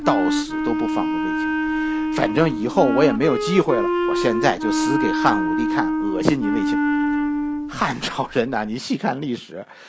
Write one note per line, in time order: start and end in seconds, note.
0.00 0.45 D4
0.46 2.72 D#4
2.72 3.18 C#4
3.18 3.64 G#4
3.65 4.56 F4
4.56 6.37 D#4
6.37 7.73 D4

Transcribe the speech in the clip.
到死都不放过卫青。反正以后我也没有机会了，我现在就死给汉武帝看，恶心你卫青。汉朝人呐，你细看历史，